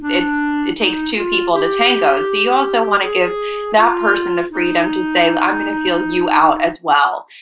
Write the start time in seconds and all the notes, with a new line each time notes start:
0.00 D4
0.75 D#4
1.15 F4
1.52 G4
3.01 G#4
3.77 F4
4.50 D#4